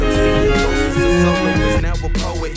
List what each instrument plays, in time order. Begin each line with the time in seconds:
0.00 cello C4, viola D#4, violin G#4 D#5
0.45 viola C#4, cello C#4, violin F5
0.67 viola D#4, violin F#5
0.90 viola F4, violin C#5 G#5
1.10 cello F3
1.33 cello F#3, viola D#4
1.56 cello G#3, violin C5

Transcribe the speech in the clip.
I'm seeing ghosts as a soloist, now a poet.